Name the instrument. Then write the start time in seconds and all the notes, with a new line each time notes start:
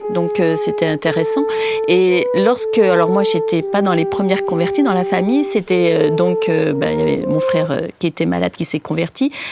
horn
0.00 G#4
1.03 A4
2.08 B4
2.57 A4
3.59 G4
5.67 A4
6.68 A#4
7.20 C5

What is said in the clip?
Donc euh, c'était intéressant. Et lorsque, alors moi j'étais pas dans les premières converties dans la famille, c'était euh, donc ben, il y avait mon frère qui était malade qui s'est converti.